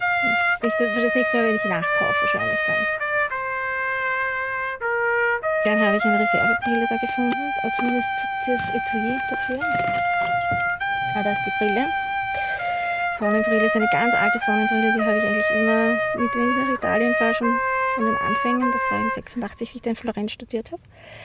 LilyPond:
\new Staff \with { instrumentName = "trumpet" } { \time 4/4 \tempo 4 = 100 f''4 dis''2 d''4 | dis''4 d''8 c''2~ c''8 | ais'4 dis''4 f''4 g''4~ | g''1 |
f''2 g''2~ | g''4 f''4 dis''4 f''4 | g''4 dis''2 cis''4 | dis''4 c''4 cis''4 c''4 | }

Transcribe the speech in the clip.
Ich, das nächste Mal, wenn ich nachkaufe, wahrscheinlich dann. Dann habe ich eine Reservebrille da gefunden, zumindest das Etui dafür. Ah, da ist die Brille. Sonnenbrille ist eine ganz alte Sonnenbrille, die habe ich eigentlich immer mit, wenn ich nach Italien fahre, schon von den Anfängen. Das war im 86, wie ich da in Florenz studiert habe.